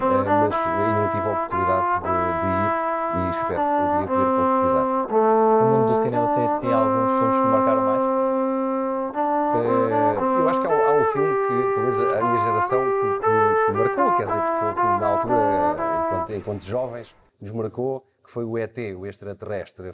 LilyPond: \new Staff \with { instrumentName = "trombone" } { \time 4/4 \tempo 4 = 118 c'8 d'8 e'2 f'4 | e'2. d'4 | c'2 a2 | d'4 c'2.~ |
c'2 d'4 c'8 d'8 | c'4 a'4 g'2 | f'4 g'4 a'4 g'8 f'8 | e'4 f'8 e'8 d'4 e'4 | }